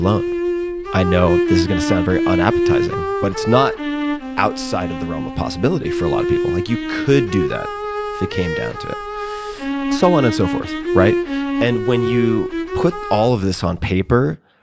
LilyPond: \new Staff \with { instrumentName = "viola" } { \time 4/4 \tempo 4 = 144 f'2 g'4 f'8 e'8 | d'4 e'4 f'4 g'4 | a'4 d'4 c'2~ | c'2 f'2 |
dis'4 f'8 fis'8 gis'2 | ais'4 gis'2 cis'4 | dis'4 cis'8 dis'8 f'4 cis'4 | fis'2 e'8 fis'8 gis'4 | }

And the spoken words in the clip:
loan. I know this is going to sound very unappetizing, but it's not outside of the realm of possibility for a lot of people. Like you could do that if it came down to it. So on and so forth, right? And when you put all of this on paper,